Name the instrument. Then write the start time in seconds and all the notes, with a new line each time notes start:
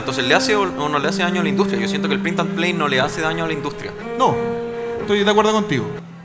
double bass
0.00 C4
0.99 G3
3.01 G#3
4.01 A#3
5.01 G#3